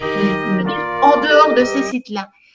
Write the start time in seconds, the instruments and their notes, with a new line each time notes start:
0.00 tuba D#3, trombone G4, horn A#4, trumpet D#5
0.65 tuba A#3, trombone F4, trumpet D5
1.27 tuba A3, trombone G4, trumpet D#5
1.60 tuba G3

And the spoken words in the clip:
Mm, je veux dire, en dehors de ces sites-là,